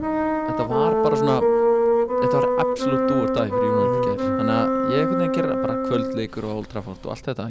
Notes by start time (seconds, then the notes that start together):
0.00 D#4
0.69 A3
1.38 A#3
2.06 B3
2.78 C4
3.49 B3
4.15 C4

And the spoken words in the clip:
þetta var bara svona þetta var absolutt dúr dag fyrir United mm -hmm. þannig að ég einhvern veginn gerði bara kvöldleikur og Old Trafford og allt þetta.